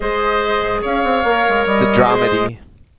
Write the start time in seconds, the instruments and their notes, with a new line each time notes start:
0.00 bassoon G#3, clarinet G#4, oboe C5, flute D#5
0.81 bassoon C#4, oboe C#5, flute F5
1.03 bassoon C4
1.24 bassoon A#3, clarinet A#4
1.48 bassoon G#3
1.65 bassoon G3, flute D#5
2.05 bassoon G#3, clarinet G#4, oboe C5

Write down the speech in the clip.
All right. It's a dramedy